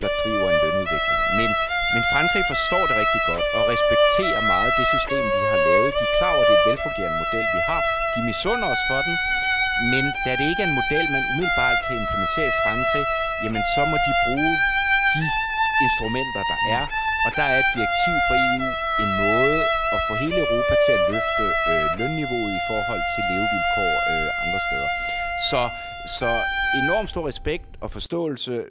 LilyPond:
\new Staff \with { instrumentName = "violin" } { \time 4/4 \tempo 4 = 71 d''4 e''4 f''4 e''4 | d''4 e''4 cis''4 d''4 | e''2 fis''2 | g''4. f''8 e''2 |
f''4 g''4 a''4 ais''4 | a''8 g''8 f''4 e''2 | d''4 e''4 f''2~ | f''2. g''4 | }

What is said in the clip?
der driver en lønudvikling. Men, men Frankrig forstår det rigtig godt og respekterer meget det system, vi har lavet. De er klar over, at det er et velfungerende model, vi har. De misunder os for den, men da det ikke er en model, man umiddelbart kan implementere i Frankrig, jamen så må de bruge de instrumenter, der er, og der er et direktiv for EU en måde at få hele Europa til at løfte øh, lønniveauet i forhold til levevilkår øh, andre steder. Så, så enormt stor respekt og forståelse,